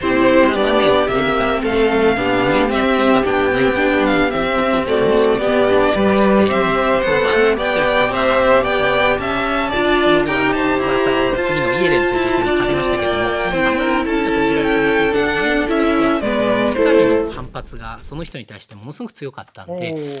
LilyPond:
<<
  \new Staff \with { instrumentName = "violin" } { \time 4/4 \tempo 4 = 111 c''4 d''4 e''4 f''4~ | f''4 e''4 g''4. f''8 | e''4 d''2. | e''4 fis''4 g''4 e''4 |
g''4 a''2 g''8 a''8 | ais''4 a''2. | g''2 a''4 g''4 | fis''4 e''4 d''4 c''4 | }
  \new Staff \with { instrumentName = "violin" } { \time 4/4 g'2. a'4 | g'1~ | g'4 fis'4 g'4 b'4 | c''2 d''4 c''4 |
d''4 e''4 d''4 ais'8 c''8~ | c''2. d''4~ | d''4 c''8 ais'8 a'2~ | a'2 b'4 a'4 | }
  \new Staff \with { instrumentName = "viola" } { \time 4/4 e'4 d'4 c'2 | d'4 c'4 d'8 c'8 d'4 | c'4 a4 b8 d'8 g'4~ | g'4 a'4 g'2~ |
g'2 f'4 g'4~ | g'4 f'2.~ | f'4 e'2. | d'4 e'4 b4 e'4 | }
  \new Staff \with { instrumentName = "cello" } { \time 4/4 c'4 b4 ais4 a4 | b4 c'4 b2 | c'2 b4 g4 | c'4 b8 a8 b4 c'4 |
b4 cis'4 d'4 dis'4 | e'4 f'4. e'8 d'8 c'8 | ais4 c'4 cis'2 | d'4 cis'4 gis4 a4 | }
>>